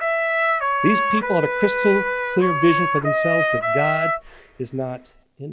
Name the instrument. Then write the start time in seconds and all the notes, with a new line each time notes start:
trumpet
0.00 E5
0.60 C#5
1.21 B4
2.40 C#5
3.04 D#5
3.61 E5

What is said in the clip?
These people have a crystal clear vision for themselves, but God is not in